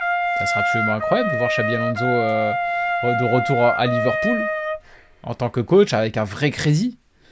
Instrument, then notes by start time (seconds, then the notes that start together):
trumpet
0.00 F5
0.99 D#5
1.95 F5
3.84 D#5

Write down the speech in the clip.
Ça serait absolument incroyable de voir Xabi Alonso euh, de retour à Liverpool en tant que coach avec un vrai crédit.